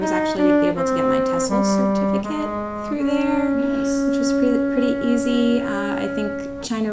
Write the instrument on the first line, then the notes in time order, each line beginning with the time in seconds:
bassoon
0.00 D#4
0.37 D4
0.75 C4
1.48 G3
2.22 G#3
2.96 C#4